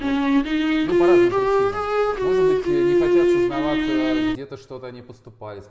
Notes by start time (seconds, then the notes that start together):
0.00 C#4
0.44 D#4
0.90 F4
1.30 G4
1.73 G#4
2.17 F#4
2.64 F4
3.50 D#4